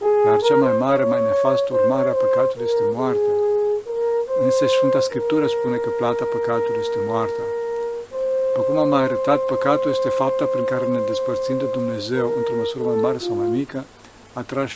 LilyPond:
\new Staff \with { instrumentName = "horn" } { \time 4/4 \tempo 4 = 141 gis'4 ais'8 c''8 cis''2 | c''8 cis''8 c''4 ais'4 gis'4~ | gis'4 ais'4 c''2 | ais'1~ |
ais'2. c''4~ | c''1~ | c''1~ | c''8 ais'4. a'4 f'4 | }